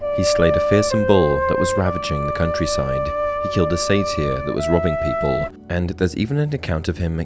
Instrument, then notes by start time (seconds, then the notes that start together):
flute
0.00 D5
0.89 C5
1.82 D5
4.56 E5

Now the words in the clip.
He slayed a fearsome bull that was ravaging the countryside, he killed a satyr that was robbing people, and there's even an account of him